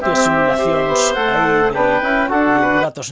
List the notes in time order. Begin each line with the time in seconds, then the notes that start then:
0.00 C4 G4 E5
0.57 G4 C5
0.87 B3
1.13 A3 A4 F#5
1.73 B3 D4 B4 G5
2.01 C#4 E4
2.28 D4 F#4 A4 F#5
2.61 B4